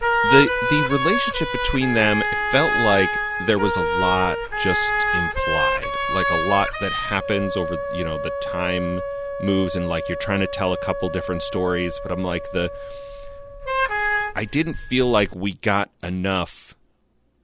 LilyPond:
\new Staff \with { instrumentName = "oboe" } { \time 4/4 \tempo 4 = 134 ais'4 b'4 cis''4 b'4 | gis'1 | ais'2 gis'2 | c''4 cis''2 dis''4 |
cis''1~ | cis''1~ | cis''1~ | cis''2~ cis''8 c''8 gis'4 | }